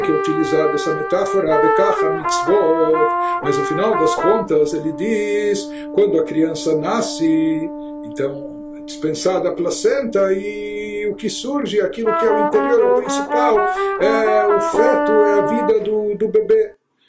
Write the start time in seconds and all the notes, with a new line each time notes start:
0.00 G4
1.50 A4
1.96 G4
2.24 F4
2.47 E4
2.93 F4
3.44 G4
3.93 F4
4.19 E4
4.44 D4
12.05 E4
12.27 D4
12.54 C#4
12.77 B3
13.05 C#4
13.29 D4
13.55 F#4
13.75 G4
14.01 C#4
14.25 F#4
14.49 E4
14.75 D4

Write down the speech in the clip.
que é utilizada essa metáfora, Bekacha mitzvot, mas no final das contas ele diz, quando a criança nasce, então dispensada a placenta e o que surge, aquilo que é o interior, o principal, é o feto, é a vida do, do bebê.